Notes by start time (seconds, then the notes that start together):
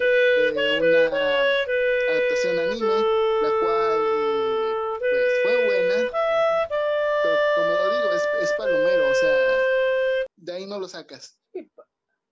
0.00 B4
0.55 C#5
0.81 B4
1.11 C#5
1.66 B4
2.79 A4
5.00 B4
6.12 E5
6.69 D5
8.62 C5